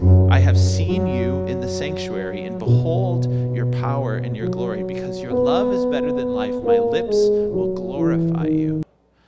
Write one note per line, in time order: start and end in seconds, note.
0.00 0.88 F#2
0.88 2.64 F#3
2.66 4.40 B2
4.40 5.29 F#3
5.29 6.62 B3
6.65 7.06 A#3
7.06 7.50 G#3
7.52 7.96 F#3
7.96 8.39 E3
8.39 8.83 D#3